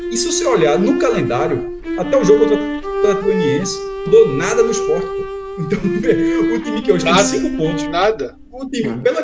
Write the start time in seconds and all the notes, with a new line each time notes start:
0.00 F4
1.84 E4
2.02 D4
2.82 G4
3.22 A4
3.60 G4
5.82 F4
6.02 E4
6.64 D4
6.82 C4
7.62 D4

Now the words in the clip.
E se você olhar no calendário, até o jogo contra o Atlético Goianiense, não mudou nada no esporte, pô. Então, o time que hoje nada, tem cinco pontos. Nada. O time, pela,